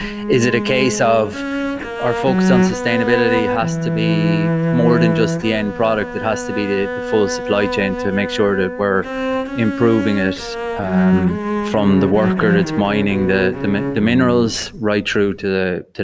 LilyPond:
\new Staff \with { instrumentName = "cello" } { \time 4/4 \tempo 4 = 133 gis2. cis'4 | ais4 fis4 b2 | e1 | b1~ |
b1 | c'4 cis'2 ais4 | fis4 gis4 cis4 fis8 f8 | dis8 cis8 b,4 cis4 fis,4 | }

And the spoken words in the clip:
is it a case of our focus on sustainability has to be more than just the end product? It has to be the, the full supply chain to make sure that we're improving it. Um, from the worker that's mining the, the, the minerals right through to the to